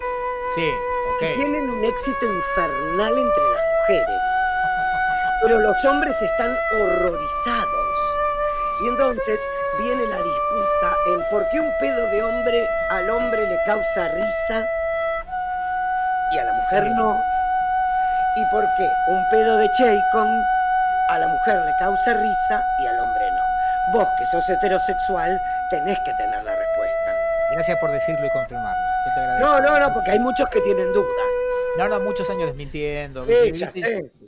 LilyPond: \new Staff \with { instrumentName = "flute" } { \time 4/4 \tempo 4 = 59 b'2 cis''4 d''8 e''8 | fis''2 e''4 d''4~ | d''4 cis''4 d''4 e''4~ | e''2. fis''4~ |
fis''1~ | fis''1~ | fis''2 e''2 | fis''2 b'2 | }